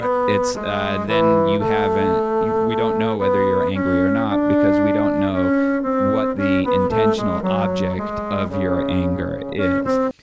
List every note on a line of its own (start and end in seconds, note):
0.00 0.53 B3
0.55 1.07 G#3
1.07 1.58 E3
1.58 3.18 A3
3.18 3.71 B3
3.74 4.27 C#4
4.28 5.31 D4
5.31 5.82 C#4
5.82 6.35 C4
6.37 6.63 C#4
6.64 6.89 B3
6.89 7.16 A3
7.16 7.42 G#3
7.42 7.95 F#3
7.97 8.48 G#3
8.48 9.55 C#3
9.57 9.83 C#4
9.84 10.11 C4